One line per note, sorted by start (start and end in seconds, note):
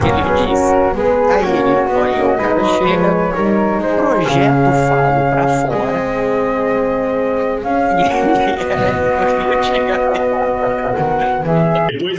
0.00 0.94 F#3
0.00 0.22 A#3
0.00 0.45 C#4
0.00 0.23 F#4
0.23 0.46 B3
0.23 0.47 G#4
0.45 0.91 C#4
0.45 0.93 F#4
0.45 0.95 A#4
0.91 1.42 G#3
0.91 1.39 B3
0.91 1.44 G#4
0.91 1.41 B4
1.41 1.88 A#3
1.41 1.90 C#4
1.41 2.37 F#4
1.41 1.88 C#5
1.88 2.12 B3
1.88 2.14 B3
1.88 2.86 D#5
2.13 2.37 A#3
2.13 2.36 C#4
2.36 2.61 G#3
2.36 2.84 D#4
2.36 3.33 B4
2.61 2.84 F#3
2.84 3.32 F3
2.84 3.33 G#3
2.84 3.81 C#5
3.33 3.78 G3
3.33 4.28 D#4
3.33 3.81 A#4
3.78 4.26 G#3
3.78 8.09 G#4
3.78 4.27 C5
4.27 5.71 C#3
4.27 5.73 C#4
4.27 5.69 F5
5.69 7.63 G#3
5.69 7.64 C4
5.69 7.60 D#5
7.63 8.10 C#4
7.63 8.59 C#4
7.63 8.09 F5
8.09 8.56 A#3
8.09 11.42 F#4
8.09 8.56 F#5
8.56 10.95 B3
8.56 11.89 B3
8.56 10.94 D#5
10.96 11.43 D#3
10.96 11.44 F#5
11.43 11.89 E3
11.43 11.89 G#4
11.43 11.89 E5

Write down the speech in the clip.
que ele diz. Aí ele, aí o cara chega, projeta o falo pra fora. E, era aí que eu queria chegar. Depois